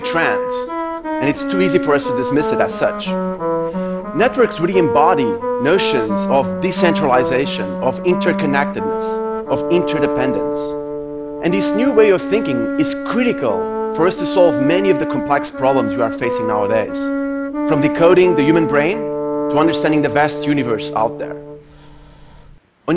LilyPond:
\new Staff \with { instrumentName = "bassoon" } { \time 4/4 \tempo 4 = 89 b4 e'8 dis'8 cis'4 b8 a8 | gis8 fis8 e8 fis8 gis4 ais4 | b8 a8 g8 fis8 g8 e8 fis4 | g4 a4 d2~ |
d4 d'4 cis'2 | a4 d'2 cis'4 | b4 cis'4 d'4 a4 | d1 | }